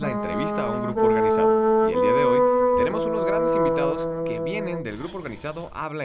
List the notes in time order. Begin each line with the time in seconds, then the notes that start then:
0.00 G#3
0.94 A3
1.91 B3
2.89 E3